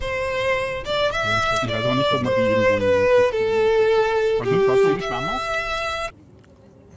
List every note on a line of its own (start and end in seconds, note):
0.00 0.84 C5
0.85 1.11 D5
1.11 1.67 E5
1.68 2.23 D5
2.24 2.79 C5
2.79 3.31 B4
3.31 4.42 A4
4.44 4.99 G4
5.00 6.10 E5